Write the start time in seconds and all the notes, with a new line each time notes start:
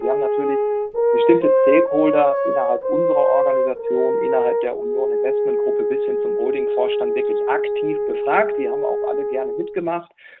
0.00 G#4
0.94 A#4
1.41 C5
1.86 C#5
2.81 C5
3.75 A#4
4.70 G#4